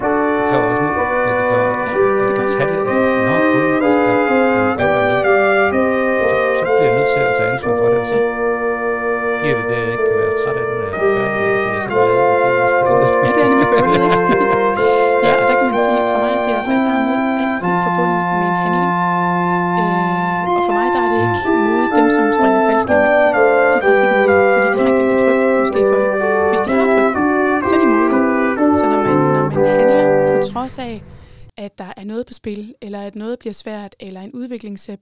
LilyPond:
<<
  \new Staff \with { instrumentName = "trumpet" } { \time 4/4 \tempo 4 = 63 d''2. dis''4 | f''4 g''8 f''8 dis''4 f''4 | d''2.~ d''8 dis''8~ | dis''8 f''4 d''4 c''4 f''8~ |
f''8 g''2 a''4.~ | a''4. c'''16 a''2~ a''16 | g''8 f''8 g''8 f''8 e''4 d''4 | e''8 d''8 c''8 b'8 a'4 g'4 | }
  \new Staff \with { instrumentName = "horn" } { \time 4/4 a'4 b'2 c''4 | b'8 c''8 d''4 c''2 | ais'1~ | ais'8 c''4. ais'8 a'8 ais'8 c''8~ |
c''8 d''4 c''2~ c''8~ | c''2. f''8 e''8 | d''8 c''8 b'4 c''4 b'8 a'8 | g'8 fis'8 e'4 fis'4 d'4 | }
  \new Staff \with { instrumentName = "trombone" } { \time 4/4 fis'2 g'2 | gis'4 g'2 f'4~ | f'2.~ f'8 g'8~ | g'8 f'2.~ f'8~ |
f'4. e'4 f'4.~ | f'2~ f'8 g'8 a'4 | d'4 g'2~ g'8 fis'8 | e'8 fis'8 g'4 d'8 c'8 b4 | }
  \new Staff \with { instrumentName = "tuba" } { \time 4/4 d'4 b4 g4 c'8 dis'8 | d'8 c'8 b8 g8 c'8 ais8 a4 | ais2~ ais8 a4 g8~ | g8 a4 ais4 f8 g8 a8~ |
a8 ais4 c'4 f4.~ | f4. f'4 e'8 d'8 c'8 | b8 a8 g4 c'4 g4 | c'8 d'8 e'8 c'8 d'8 d8 g4 | }
>>